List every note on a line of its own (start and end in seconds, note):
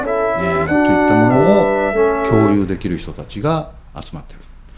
0.00 0.64 C#4
0.00 0.69 E4
0.00 0.34 A4
0.00 0.66 E5
0.37 0.69 G4
0.66 1.32 D4
0.66 1.94 D4
0.66 1.31 F#4
0.66 1.30 F#5
1.30 1.92 G3
1.30 1.95 B4
1.30 2.57 E5
1.92 2.56 A3
1.92 2.58 C#4
1.92 2.25 A4
2.25 2.57 G4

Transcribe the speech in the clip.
えーといったものを共有できる人たちが集まってる、